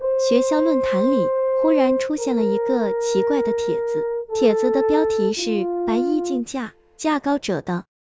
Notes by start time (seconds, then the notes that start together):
0.00 C5
2.17 A#4
4.29 A4
5.37 F4